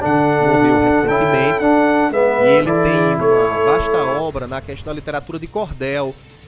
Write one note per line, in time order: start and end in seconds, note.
0.00 0.52 D3
0.00 1.05 D4
0.00 2.12 A4
0.00 1.08 F#5
0.52 1.04 D4
1.07 1.59 C#4
1.07 1.61 E4
1.07 1.59 G5
1.59 2.10 D4
1.59 2.12 D4
1.59 2.12 F#5
2.10 2.62 G#3
2.10 2.65 B3
2.10 2.65 B4
2.10 2.65 E5
2.65 3.18 E3
2.65 4.24 E4
2.65 2.90 A4
2.65 3.18 D5
2.90 3.16 G#4
3.18 4.24 A3
3.18 4.23 A4
3.18 4.25 C#5